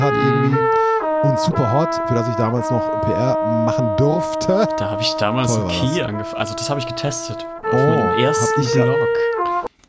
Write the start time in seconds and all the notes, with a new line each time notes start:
0.00 G#4
0.52 A4
1.01 D#4
1.53 E4
2.55 D#4
6.11 E4
7.63 A4
8.65 A#4
9.37 F4